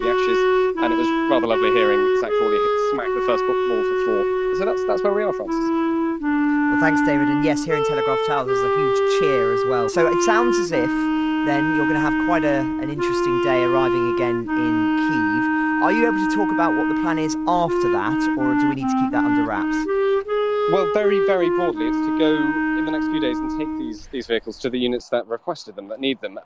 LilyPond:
\new Staff \with { instrumentName = "clarinet" } { \time 4/4 \tempo 4 = 80 fis'4 e'4 fis'4 gis'4 | fis'2.~ fis'16 e'8.~ | e'16 d'2 a'4 g'8.~ | g'4~ g'16 f'4 dis'4.~ dis'16~ |
dis'4~ dis'16 f'2 dis'8.~ | dis'2.~ dis'8 f'8 | dis'8 d'8 c'8 d'8 dis'8 g'8 gis'4 | g'8 f'8 dis'2. | }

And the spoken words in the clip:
the Ashes, and it was rather lovely hearing Zak Crawley hit smack the first ball for four. So that's, that's where we are, Francis. Well, thanks, David. And yes, here in Telegraph Towers, there's a huge cheer as well. So it sounds as if then you're going to have quite a, an interesting day arriving again in Kiev. Are you able to talk about what the plan is after that, or do we need to keep that under wraps? Well, very, very broadly, it's to go in the next few days and take these these vehicles to the units that requested them, that need them.